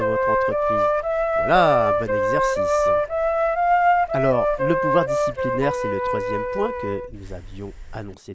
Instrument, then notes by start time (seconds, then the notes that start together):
flute
0.00 C5
0.51 D5
1.02 E5
1.53 D5
2.07 C5
2.55 D5
3.08 E5
3.55 F5
4.08 E5
4.31 D5
4.58 C5
5.06 D5
5.36 C5
5.60 B4